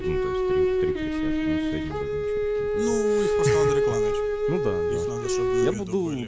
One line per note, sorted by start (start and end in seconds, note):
0.00 0.95 F#4
0.95 1.90 D#4
1.90 5.23 G#4
5.23 5.71 F#4